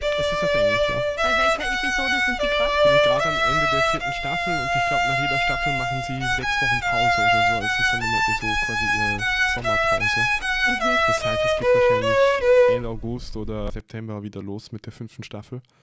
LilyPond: \new Staff \with { instrumentName = "violin" } { \time 4/4 \tempo 4 = 150 d''2. e''4 | fis''2 d''2 | e''2 f''2~ | f''2.~ f''8 fis''8 |
gis''4 f''2 fis''4 | a''4 gis''2 fis''4 | e''4 gis''4 fis''4 e''4 | dis''4 b'4 cis''4 b'4 | }